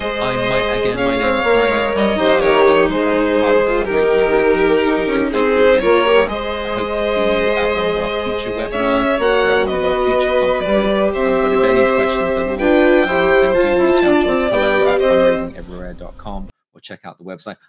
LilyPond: <<
  \new Staff \with { instrumentName = "violin" } { \time 4/4 \tempo 4 = 124 dis''2 f''2 | dis''4 cis''4 c''2 | ais'2. c''4 | cis''4 dis''2.~ |
dis''2 e''4 fis''4 | dis''2 d''4 e''4~ | e''2 g''2 | a''2 g''8. f''16 dis''4 | }
  \new Staff \with { instrumentName = "violin" } { \time 4/4 c''2 cis''2~ | cis''8 c''8 ais'8 dis'2 f'8 | g'2. gis'4 | ais'4 c''2.~ |
c''2 cis''2 | b'2. c''4~ | c''2 b'4 c''4~ | c''4 d''2 c''4 | }
  \new Staff \with { instrumentName = "viola" } { \time 4/4 gis'2. ais'4~ | ais'8 g'4. gis'2 | dis'1 | f'8 g'8 gis'2.~ |
gis'2. fis'4~ | fis'2 g'2~ | g'2 f'4 g'4 | f'2 g'2 | }
  \new Staff \with { instrumentName = "bassoon" } { \time 4/4 gis2 cis'8 c'8 ais8 gis8 | g8 dis'8 dis4 gis2 | dis2 dis'8 cis'8 c'4 | ais4 gis2.~ |
gis2 cis'4 ais4 | b2 g4 c'4~ | c'2 d'4 e'4 | f'8 e'8 d'8 c'8 b4 c'4 | }
>>